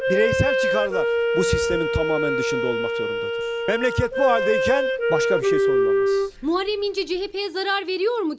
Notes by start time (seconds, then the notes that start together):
0.00 C5
0.90 A#4
4.11 C5
4.99 A#4
5.41 G4